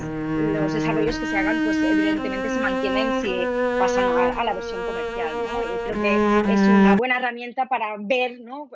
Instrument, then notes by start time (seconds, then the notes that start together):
cello
0.00 D#3
1.10 D#4
2.17 C4
3.25 B3
4.32 A#3
5.93 G#3
6.44 G3